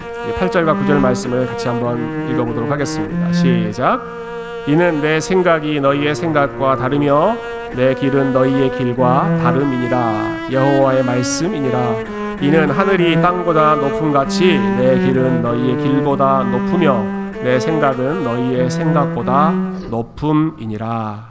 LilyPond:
\new Staff \with { instrumentName = "cello" } { \time 4/4 \tempo 4 = 97 ais4 g4 ais4 dis4 | d8 dis8 f4 ais2~ | ais4. ais,2 ais8~ | ais8 b2 e4 e'8~ |
e'4 dis'8 cis'4 a4 gis8 | fis8 gis8 e8 a4. g4 | fis8 e8 d4 g2 | a4 ais4 e4 fis4 | }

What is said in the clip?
8절과 9절 말씀을 같이 한번 읽어보도록 하겠습니다. 시작. 이는 내 생각이 너희의 생각과 다르며 내 길은 너희의 길과 다름이니라. 여호와의 말씀이니라. 이는 하늘이 땅보다 높음 같이 내 길은 너희의 길보다 높으며 내 생각은 너희의 생각보다 높음이니라.